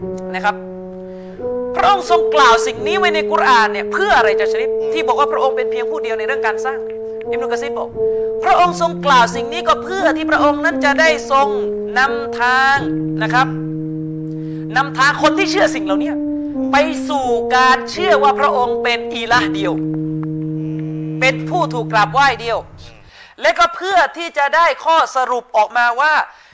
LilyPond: \new Staff \with { instrumentName = "tuba" } { \time 4/4 \tempo 4 = 87 fis2 b4 a4 | gis2 a2~ | a2~ a8 ais4 a8~ | a8 f4 ais4 dis'8 d'8 c'8 |
ais8 gis4 ais4 dis4.~ | dis2 dis'4 d'4 | c'4 ais4 gis4 ais4 | dis1 | }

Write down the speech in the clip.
นะครับพระองค์ทรงกล่าวสิ่งนี้ไว้ในกุรอานเนี่ยเพื่ออะไรจะชริฟที่บอกว่าพระองค์เป็นเพียงผู้เดียวในเรื่องการสร้างเนี่ยอิมนุกะซีดบอกพระองค์ทรงกล่าวสิ่งนี้ก็เพื่อที่พระองค์นั้นจะได้ทรงนำทางนะครับนำทางคนที่เชื่อสิ่งเหล่านี้ไปสู่การเชื่อว่าพระองค์เป็นอีละห์เดียวเป็นผู้ถูกกราบไหว้เดียวและก็เพื่อที่จะได้ข้อสรุปออกมาว่า